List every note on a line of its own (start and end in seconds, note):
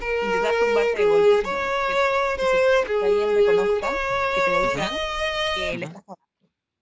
0.00 0.95 A#4
0.96 1.44 G#4
1.44 2.37 C#5
2.37 2.84 C5
2.87 3.81 G#4
3.81 4.77 C#5
4.77 5.72 D#5